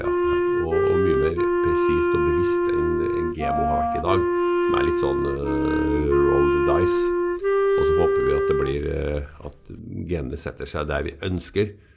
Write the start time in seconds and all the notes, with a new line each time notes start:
0.00 F4
0.67 G4
1.34 F4
3.36 A#3
4.03 F4
5.41 D#4
6.07 F4
7.40 G4